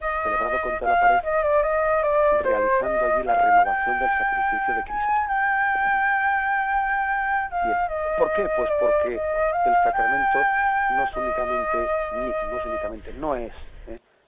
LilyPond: \new Staff \with { instrumentName = "flute" } { \time 4/4 \tempo 4 = 148 dis''2 f''4 dis''8 d''8 | dis''4 d''4 c''4 dis''4 | f''4 g''2. | gis''4 g''2.~ |
g''2~ g''8 f''4 dis''8~ | dis''4. d''4 dis''4 f''8~ | f''8 g''2. dis''8~ | dis''1 | }